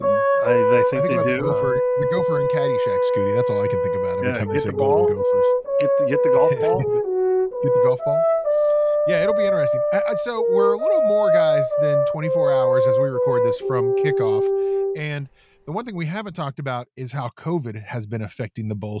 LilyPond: \new Staff \with { instrumentName = "horn" } { \time 4/4 \tempo 4 = 128 cis''4 b'4 cis''4 b'4~ | b'1~ | b'4. a'8 gis'4 b'4 | cis''4 b'4 a'8 gis'8 fis'4 |
b'4 e''4 d''2~ | d''2 ais'4 dis''4~ | dis''4 d''4 c''2 | b'4 g'2. | }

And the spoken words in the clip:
And I they I think, think they about do. the gopher, the gopher and Caddyshack, Scooty. That's all I can think about every Yeah, time they say the ball. golden gophers. Get the, get the golf Yeah, ball. Get the, get the golf ball. Yeah, it'll be interesting. I, I- so we're a little more guys than 24 hours as we record this from kickoff, and the one thing we haven't talked about is how COVID has been affecting the bowl